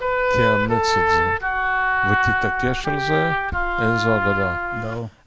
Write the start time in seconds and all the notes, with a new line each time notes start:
0.00 B4
0.68 A4
1.41 F#4
2.83 G4
3.52 F4